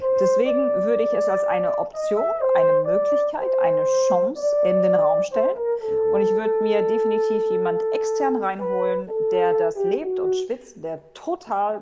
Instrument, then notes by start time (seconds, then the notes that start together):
horn
0.00 C5
0.45 D5
1.93 D#5
2.16 E5
2.41 C5
2.84 D5
3.37 C5
4.35 D5
5.31 C5
5.56 A#4
5.80 A4
8.58 B4
9.07 A4
9.75 G4
10.02 F#4